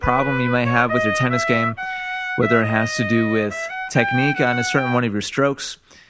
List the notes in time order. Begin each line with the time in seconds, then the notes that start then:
0.01 B4
0.64 C#5
0.88 D#5
1.29 E5
1.76 F#5
2.41 E5
2.62 D#5
3.50 E5
3.69 F#5
3.94 G5
4.35 F#5
4.77 G5